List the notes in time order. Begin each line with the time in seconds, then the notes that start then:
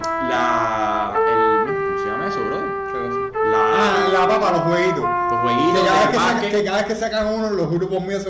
0.00 E4
1.14 A4
1.66 G4
3.34 A4
3.89 G4
4.43 E4
5.02 F4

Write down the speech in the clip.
La... El, ¿Cómo se llama eso, brother? ¿Qué cosa? La- Ah, la papa, los jueguitos. Los jueguitos Que cada, vez que, cada vez que sacan uno, los grupos míos se